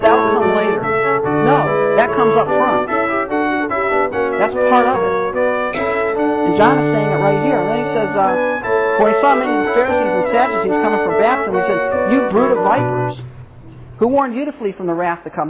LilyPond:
<<
  \new Staff \with { instrumentName = "trumpet" } { \time 4/4 \tempo 4 = 146 cis''4 d''4 e''4 d''4~ | d''4 cis''4 d''4 e''4 | fis''4 e''4 fis''8 e''8 d''4 | cis''4 d''4 e''4 fis''4~ |
fis''1 | gis''4 a''4 e''4 fis''4 | g''8 fis''8 e''4 fis''4 e''4 | fis''4 d''4 cis''8 b'4. | }
  \new Staff \with { instrumentName = "horn" } { \time 4/4 e'4 fis'8 gis'8 a'2 | b'4 a'4 g'8 fis'8 e'4 | a'8 fis'16 a'16 g'4 fis'2~ | fis'2 a'2~ |
a'1 | b'4 cis''4. b'8 a'4 | b'4. a'2~ a'8 | cis''4. b'8 ais'4 fis'4 | }
  \new Staff \with { instrumentName = "trombone" } { \time 4/4 a2~ a8 cis'8 fis'4 | e'2 d'4 a'8 g'8 | fis'4 e'8 d'8 cis'4 b4 | ais4 b4 e'4 d'4~ |
d'1~ | d'4 e'4 a'8 g'8 fis'8 e'8 | d'4 e'4 d'4. cis'8 | fis'2 e'8 d'4. | }
  \new Staff \with { instrumentName = "tuba" } { \time 4/4 a8 gis8 fis4 cis4 d4 | gis4 a4 b4 cis'4 | d'4 cis'8 b8 ais4 b4 | fis4 b4 cis'4 d'4 |
d2 d'4 cis'4 | b4 a2 d'8 cis'8 | b4 cis'4 d'4 a4 | ais4 b4 fis4 b,4 | }
>>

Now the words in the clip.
That'll come later. No, that comes up front. That's part of it. And John is saying it right here. And then he says, uh, when he saw many of the Pharisees and Sadducees coming for baptism, he said, You brood of vipers, who warned you to flee from the wrath to come.